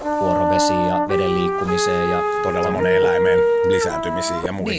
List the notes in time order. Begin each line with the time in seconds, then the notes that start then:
0.00 D4
1.09 G4
1.67 G#4
2.78 A#4
3.88 E4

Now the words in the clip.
vuorovesiin ja veden liikkumiseen. Ja Todella monen eläimen lisääntymisiin ja muihin.